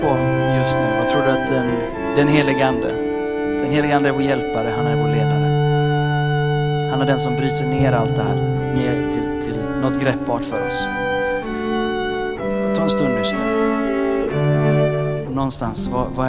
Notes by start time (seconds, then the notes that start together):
0.00 C3 E4 C5 G5
0.98 C4
1.44 A#4
1.92 C#4 A4 A5
2.86 D4 F#5
4.77 D3
8.59 D4
9.55 C#4
10.48 B3 B4 G5
11.41 A3 F#4 F#5
12.38 G3 B4 E5
13.33 A3 C#4 A4
13.84 G4
14.29 D3 A3 F#4 D5